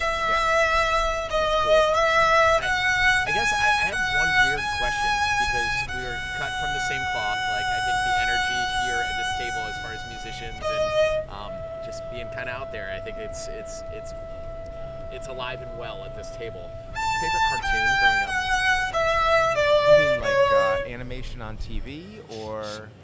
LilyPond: \new Staff \with { instrumentName = "violin" } { \time 4/4 \tempo 4 = 92 e''2 dis''4 e''4 | fis''4 gis''4 fis''4 gis''4~ | gis''4 fis''2.~ | fis''1~ |
fis''16 dis''4 e''2~ e''8.~ | e''1~ | e''2 a''4 g''4 | fis''4 e''4 d''4 cis''4 | }